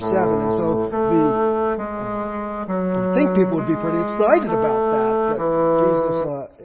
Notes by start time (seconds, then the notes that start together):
0.00 A2
0.91 A3
1.77 G#3
2.67 F#3
3.56 G#3
4.46 A3
5.36 E3